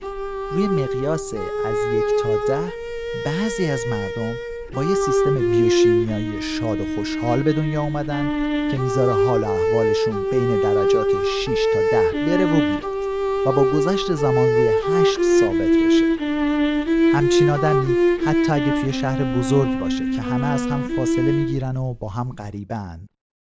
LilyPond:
\new Staff \with { instrumentName = "viola" } { \time 4/4 \tempo 4 = 89 g'2 gis'2 | ais'2. g'4 | f'4 dis'2. | d'4 g'4 a'4 g'4~ |
g'4 a'4 d'4 g'4~ | g'4 a'4 g'8 f'8 e'4 | d'4 e'8 f'8 g'8 f'8 e'8 d'8 | c'2 b4 e'4 | }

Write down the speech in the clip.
روی مقیاس از یک تا ده بعضی از مردم با یه سیستم بیوشیمیایی شاد و خوشحال به دنیا اومدن که می‌ذاره حال و احوالشون بین درجات 6 تا 10 بره و بیاد. و با گذشت زمان روی 8 ثابت بشه. همچین آدمی حتی اگه توی شهر بزرگ باشه که همه از هم فاصله می‌گیرن و با هم غریبن